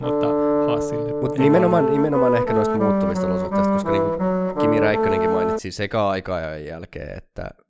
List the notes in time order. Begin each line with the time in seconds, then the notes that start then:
0.01 D3
1.37 A3
2.12 B3
2.45 A3
2.78 G3
3.13 F#3
3.50 G3
3.83 E3
4.18 F#3
4.54 D3
4.91 A3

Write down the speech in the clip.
mutta Haassin nyt Mutta nimenomaan, nimenomaan ehkä noista muuttuvista olosuhteista, koska niin kuin Kimi Räikkönenkin mainitsi sekä aikaa ja jälkeen, että,